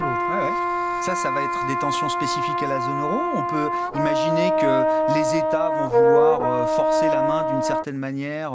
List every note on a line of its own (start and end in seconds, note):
0.00 3.92 F4
3.94 5.90 D#4
5.90 6.39 A#3
6.41 7.85 D#4